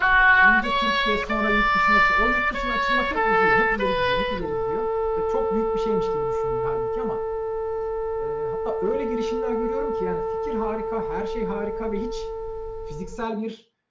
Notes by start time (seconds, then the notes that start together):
0.00 F#4
0.63 C#5
1.28 D5
2.53 C#5
3.14 A4
3.79 B4
4.40 A4